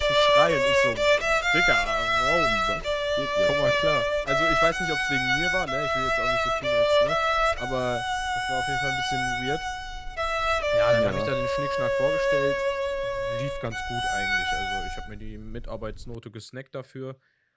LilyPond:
\new Staff \with { instrumentName = "violin" } { \time 4/4 \tempo 4 = 127 d''4 cis''4 d''8 e''8 f''4 | e''2 d''2~ | d''4 e''4 fis''2 | e''2 d''4 e''4 |
fis''1~ | fis''4. e''4 d''4 cis''8~ | cis''1~ | cis''4 fis''2. | }